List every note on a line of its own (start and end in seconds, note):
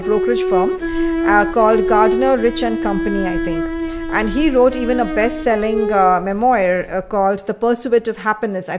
0.00 0.78 F#4
0.79 1.55 E4
1.55 2.33 F#4
2.37 4.69 E4
4.69 5.47 D#4
5.47 6.25 G#4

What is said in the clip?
brokerage firm uh, called Gardner Rich and Company, I think. And he wrote even a best-selling uh, memoir uh, called "The Pursuit of Happiness." I